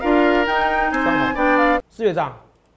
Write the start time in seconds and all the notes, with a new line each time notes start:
0.00 D4 F4 A#4 F5
0.45 D#4 G5
0.91 C4 C5 G#5
1.34 B3 D4 D5 G5
1.57 F5